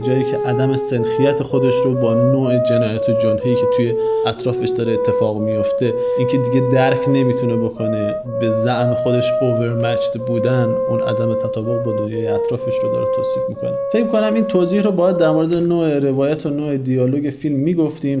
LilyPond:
\new Staff \with { instrumentName = "horn" } { \time 4/4 \tempo 4 = 124 gis'2 a'4 b'4 | cis''4 dis''4 cis''4 b'4 | a'4 fis'4 b'4 cis''4 | b'1 |
dis''4 cis''4 dis''2 | cis''4 c''2. | cis''8 c''8 ais'4 c''2 | cis''2. c''4 | }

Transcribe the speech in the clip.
جایی که عدم سنخیت خودش رو با نوع جنایت و جنحه‌ای که توی اطرافش داره اتفاق میفته اینکه دیگه درک نمی‌تونه بکنه به زعم خودش اوورمچد بودن اون عدم تطابق با دنیای اطرافش رو داره توصیف می‌کنه. فکر کنم این توضیح رو باید در مورد نوع روایت و نوع دیالوگ فیلم می‌گفتیم